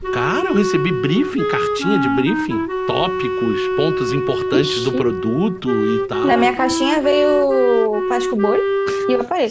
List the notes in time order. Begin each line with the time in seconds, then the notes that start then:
0.02 F#4
1.35 G#4
1.79 C#4
2.24 D#4
2.48 E4
2.67 F#4
5.64 G4
6.08 F#4
6.56 E4
6.99 F#4
7.46 G4
7.89 F#4
8.35 G4